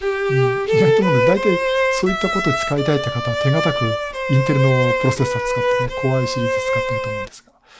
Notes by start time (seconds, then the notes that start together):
0.00 G4
0.67 A4
1.01 B4
1.34 C5
2.06 E5
2.77 D5
4.12 C5
5.18 B4
5.88 C5